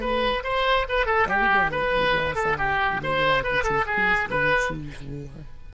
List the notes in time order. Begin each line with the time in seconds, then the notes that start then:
0.00 B4
0.43 C5
0.88 B4
1.06 A4
1.28 G4
1.71 B4
2.35 A4
2.58 G4
3.03 C5
3.43 B4
3.63 A4
3.86 G#4
4.30 B4